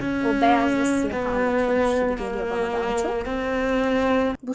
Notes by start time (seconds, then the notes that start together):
0.00 C#4
1.11 B3
2.17 A#3
3.25 C4